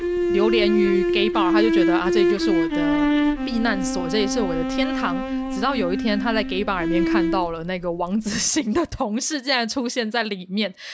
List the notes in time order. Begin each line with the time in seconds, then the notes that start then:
0.00 F4
1.33 E4
2.03 F4
2.38 E4
2.70 D4
3.36 C4
6.79 E4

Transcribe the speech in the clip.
流连于 gay bar，他就觉得啊，这就是我的。避难所，这也是我的天堂。直到有一天，他在 gay bar 里面看到了那个王子型的同事，竟然出现在里面，